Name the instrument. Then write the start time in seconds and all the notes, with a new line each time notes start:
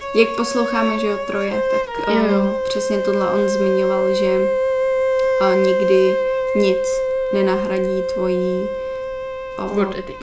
violin
0.00 C#5
1.50 C5
1.86 A#4
2.28 C5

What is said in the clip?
Jak posloucháme, že jo, Troje, tak jo, jo. O, přesně tohle on zmiňoval, že o, nikdy nic nenahradí tvojí o, work ethic.